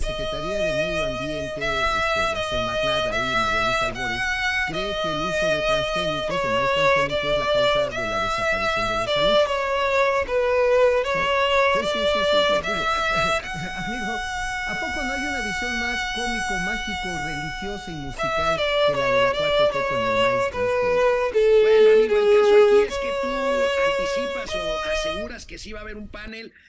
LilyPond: \new Staff \with { instrumentName = "violin" } { \time 4/4 \tempo 4 = 76 dis''2 e''4 dis''4 | e''4 fis''4 dis''2 | cis''4 d''4 e''4. d''8 | cis''4 b'4 cis''4 d''4 |
e''4 fis''2.~ | fis''2. e''8 d''8 | cis''8 d''8 cis''4 b'4 a'4 | gis'4 cis''2 dis''4 | }